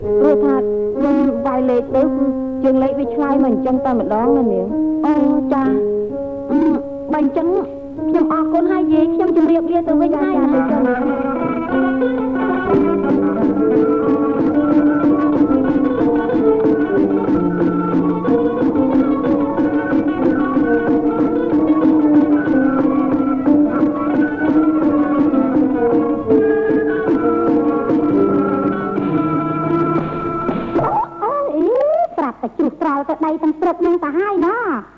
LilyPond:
\new Staff \with { instrumentName = "tuba" } { \time 4/4 \tempo 4 = 64 gis4 cis'4 c'4 cis'16 ais16 c'8 | cis'8 ais8 dis'8 c'8 gis8 cis'4.~ | cis'8 dis'4 e'4 d'8 c'8 b8~ | b8 c'4 g4 a4 d'8~ |
d'8 c'8 ais8 a8 g8 f4 ais8 | c'8 cis'4 c'8 ais4 dis'8 d'8 | c'4 d'4 dis'8 d'8 c'8 ais8 | a4 ais4 g4 dis4 | }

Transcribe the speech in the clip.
ព្រោះថាខ្ញុំវាយលេខទៅគឺជាងលេខវាឆ្លើយមកអញ្ចឹងតែម្ដងណានាងអូចាអឺបើអញ្ចឹងខ្ញុំអរគុណហើយយាយខ្ញុំជម្រាបលាទៅវិញចាហើយចាណាទៅចុះនាងរាប់តែជ្រុះត្រល់ទៅដីទាំងព្រឹកនឹងទៅហើយណា